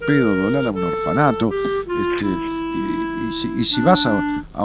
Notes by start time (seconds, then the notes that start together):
0.00 A#4
0.73 A4
1.47 G4
1.85 F4
2.20 E4
3.69 D4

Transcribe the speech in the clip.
pedo, dolala a un orfanato, este, y, y si, y si vas a, a